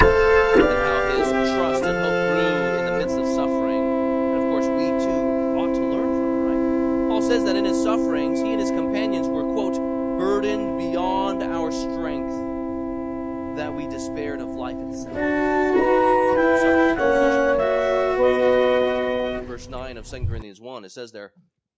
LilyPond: <<
  \new Staff \with { instrumentName = "clarinet" } { \time 4/4 \tempo 4 = 99 f''2 e''4 f''4~ | f''4 g''2.~ | g''1~ | g''1~ |
g''1~ | g''1~ | g''4 a''4 ais''4 g''4 | fis''4 e''4 dis''2 | }
  \new Staff \with { instrumentName = "horn" } { \time 4/4 c''4 d''4 c''2~ | c''1~ | c''1~ | c''1~ |
c''1~ | c''1~ | c''2 b'2 | cis''2 b'2 | }
  \new Staff \with { instrumentName = "cello" } { \time 4/4 a'4 g'2 a'4~ | a'4 e'2.~ | e'1~ | e'1~ |
e'1~ | e'1~ | e'4 fis'2 e'4 | cis'4 fis'2. | }
  \new Staff \with { instrumentName = "tuba" } { \time 4/4 a4 b4 c'4 f4~ | f4 c'2.~ | c'1~ | c'1~ |
c'1~ | c'1~ | c'4 d'4 dis'4 e'4 | ais2 b2 | }
>>